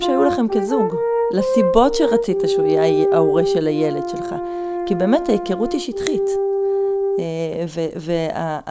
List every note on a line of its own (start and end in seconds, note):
0.00 0.44 F4
0.48 0.69 G4
0.69 0.90 A4
0.90 1.35 A#4
1.36 1.81 C5
1.82 2.27 A#4
2.27 3.63 G4
3.63 5.90 F4
5.91 7.26 G4